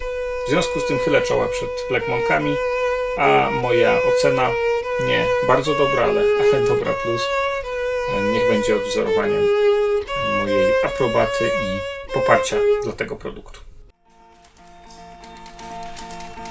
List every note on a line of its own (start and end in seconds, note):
0.00 1.98 B4
1.98 2.39 A#4
2.39 3.20 B4
3.21 3.42 G#4
3.44 3.62 A#4
3.62 4.43 B4
4.43 4.82 A#4
4.82 5.63 B4
5.64 6.02 C#5
6.02 6.83 G#4
6.85 7.63 C#5
7.63 9.04 B4
9.06 9.22 A4
9.22 10.03 G#4
10.07 10.46 C#5
10.46 10.86 C5
10.86 12.07 C#5
12.08 12.48 C5
12.50 12.91 G#4